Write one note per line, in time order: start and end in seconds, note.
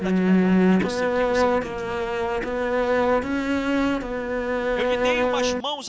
0.00 0.80 F#3
0.83 1.62 B3
1.62 2.42 A#3
2.43 3.22 B3
3.22 4.01 C#4
4.01 5.60 B3